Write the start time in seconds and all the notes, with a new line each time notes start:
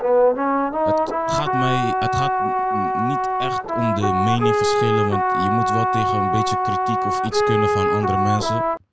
0.00 B3
0.35 C#4
0.72 D#4
1.10 E4
1.45 F#4
3.67 E4
4.02 F#4
4.40 G#4
5.11 F#4
7.31 G#4
8.03 F#4
8.41 E4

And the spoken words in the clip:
het gaat mij, het gaat niet echt om de meningsverschillen, want je moet wel tegen een beetje kritiek of iets kunnen van andere mensen.